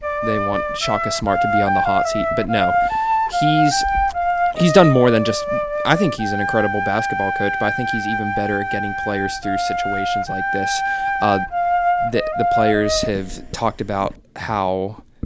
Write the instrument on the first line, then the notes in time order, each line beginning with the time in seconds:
flute
0.01 D5
0.80 E5
1.25 F5
1.66 G5
1.85 F5
2.04 E5
2.48 F5
2.88 A5
3.31 F5
3.70 G5
4.13 F5
4.54 D#5
4.94 D5
6.17 G5
9.42 F5
10.26 G5
11.49 F5
12.12 D#5
12.32 F5
12.72 D#5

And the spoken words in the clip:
they want Shaka Smart to be on the hot seat." But no, he's he's done more than just. I think he's an incredible basketball coach, but I think he's even better at getting players through situations like this. Uh, the the players have talked about how.